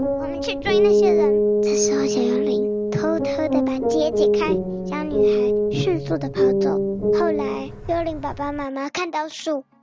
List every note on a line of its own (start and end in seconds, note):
0.00 0.64 C#4
0.66 3.19 G#3
3.19 3.49 C#4
3.49 3.81 C4
3.82 4.11 A#3
4.11 4.43 G#3
4.47 5.10 F#3
5.12 5.72 G#3
5.72 6.35 C#3
6.35 6.99 G3
7.01 7.65 G#3